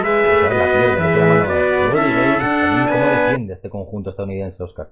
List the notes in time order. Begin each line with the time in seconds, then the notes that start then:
0.00 G#3 G#4 B4 E5
0.27 A3
0.48 B3 F#4 D#5
0.97 E3 G#4 E5
1.45 B3 F#4 D5
1.91 C#4 E4 A4 E5
2.39 D4 F#5
2.87 B3 B4 G#5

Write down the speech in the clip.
Vamos a ver, la pierde, metió la mano Rudy Gay. También cómo defiende este conjunto estadounidense, Oscar.